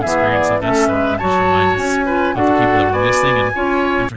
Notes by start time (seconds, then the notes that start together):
0.00 E3 B3 G#4 E5
0.31 D5
0.60 A3 C#4 A4 E5
0.88 G#3 B4
1.17 F#3 F#4 C#5 A5
1.76 C#4 G#5
2.05 F4 B4
2.35 D4 F#4 A4 F#5
2.92 B3 D5 G#5
3.54 C#4 F4 C#5